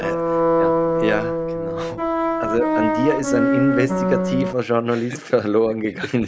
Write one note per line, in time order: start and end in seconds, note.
0.00 1.94 E3
1.97 2.58 E4
2.58 3.21 D#4
3.21 3.86 C#4
3.88 4.52 F#3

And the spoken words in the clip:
Äh, Ja, ja, genau. also an dir ist ein investigativer Journalist verloren gegangen.